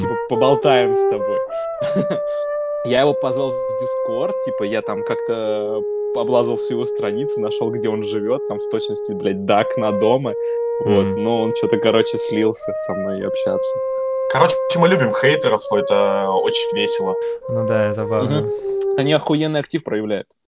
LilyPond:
\new Staff \with { instrumentName = "horn" } { \time 4/4 \tempo 4 = 100 ais'8 a'8 g'4 c''8 e''8 d''4~ | d''4 c''2. | ais'4 gis'2.~ | gis'1 |
c''4 ais'2.~ | ais'4 dis''4 c''2~ | c''2 cis''4 ais'4~ | ais'4 c''4 ais'8 gis'8 g'4 | }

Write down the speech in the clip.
типа, поболтаем с тобой. Я его позвал в Дискорд, типа, я там как-то облазал всю его страницу, нашел, где он живет, там в точности, блядь, дак на дома. Вот, Мгм. но он что-то, короче, слился со мной общаться. Короче, мы любим хейтеров, это очень весело. Ну да, забавно. Они охуенный актив проявляют.